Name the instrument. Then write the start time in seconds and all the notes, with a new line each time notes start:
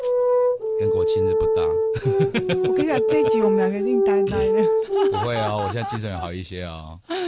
horn
0.00 B4
0.59 A4
2.02 G4
2.33 F#4
2.87 A4
3.73 G4
4.30 A4
4.88 G4